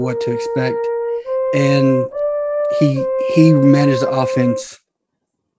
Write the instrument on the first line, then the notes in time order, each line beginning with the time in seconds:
horn
0.00 A#4
1.25 C5
2.11 D5
2.95 C5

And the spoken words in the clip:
what to expect. And he he managed the offense